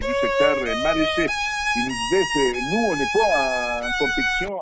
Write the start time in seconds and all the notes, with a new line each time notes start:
0.01 C#5
0.65 D#5
1.27 G#5
1.89 A#5
2.53 G#5
3.82 F#5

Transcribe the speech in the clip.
du secteur euh, maraîcher. Ils nous disaient, nous, on n'est pas en compétition